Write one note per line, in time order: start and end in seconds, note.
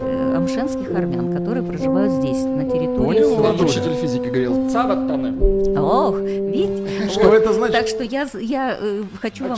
0.00 0.88 C4
0.88 1.78 F3
1.79 2.67 C4
2.67 3.11 B3
3.11 3.56 A3
3.59 4.47 B3
4.47 5.36 C4
5.39 7.14 G3
7.14 8.04 A3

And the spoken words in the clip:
амшенских армян, которые проживают здесь, на территории Понял, Сочи. Учитель физики говорил, цаваттанем. Ох, видите? Что Вот. это значит? Так что я, я э, хочу Так вам...